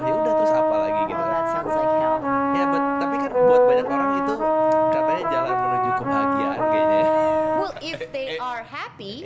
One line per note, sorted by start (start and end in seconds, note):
0.00 1.09 D#4
1.11 1.65 E4
1.66 2.21 D#4
2.21 3.30 C#4
3.30 3.85 B3
3.85 4.38 C#4
4.38 5.20 D#4
5.23 5.47 E4
5.47 6.01 F#4
6.02 6.57 C#4
6.59 7.68 D#4